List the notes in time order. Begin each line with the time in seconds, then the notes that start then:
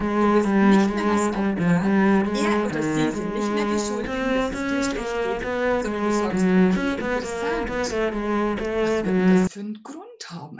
0.00 G#3
0.44 G3
0.88 G#3
1.34 G3
1.59 F3
1.81 G3
2.25 G#3
2.70 D#3
3.13 G#3
4.06 C4
4.53 C#4
4.95 A#3
5.43 B3
5.84 G#3
6.32 F#3
6.75 C#4
7.00 B3
7.22 A#3
7.68 B3
7.90 A3
8.12 G#3
8.59 A3
9.04 F#3